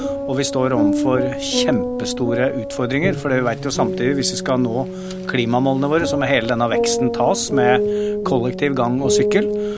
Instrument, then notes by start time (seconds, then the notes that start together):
tuba
0.00 C#4
0.74 D4
1.15 C#4
1.52 B3
2.24 C#4
3.03 C#3
3.75 F#3
6.00 C#4
6.71 A#3
7.48 G#3
8.23 F#3
9.02 G#3